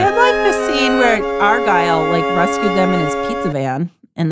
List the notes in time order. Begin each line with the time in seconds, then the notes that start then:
0.00 C4 G#4 D#5 G#5
0.59 F#5
1.14 C#4 C#5
1.22 F5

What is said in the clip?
I did like the scene where Argyle like rescued them in his pizza van and